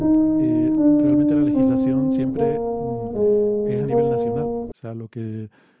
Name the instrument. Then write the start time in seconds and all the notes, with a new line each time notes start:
tuba
0.00 D#4
0.77 D4
1.54 C4
2.37 A#3
3.14 G#3
3.89 A#3